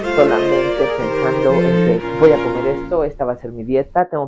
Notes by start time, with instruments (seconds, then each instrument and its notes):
0.00 cello A3, viola F4, violin C5 F5
0.27 violin D#5
0.50 cello A#3, violin D5
0.76 viola G4, violin A#4
0.88 viola G#4
0.97 cello D#3, viola G4, violin C5
1.48 cello F3, viola F4, violin A4
1.72 viola D#4
1.95 cello A#2, viola C#4, violin F4 A#4